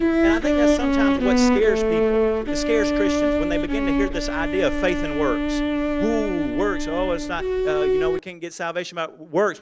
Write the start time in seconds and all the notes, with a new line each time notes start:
0.00 E4
0.42 D4
0.79 C#4
1.19 B3
1.63 A3
2.46 D4
3.68 C#4
4.12 D4
7.39 F#4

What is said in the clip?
And I think that's sometimes what scares people. It scares Christians when they begin to hear this idea of faith and works. Ooh, works. Oh, it's not, uh, you know, we can't get salvation by works.